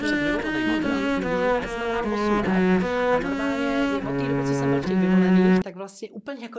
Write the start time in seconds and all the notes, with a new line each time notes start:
0.00 D4
0.42 D#4
0.82 C#4
1.22 B3
1.64 A#3
2.03 G#3
2.46 F#3
2.81 B3
3.22 C#4
4.02 C#3
4.85 F#3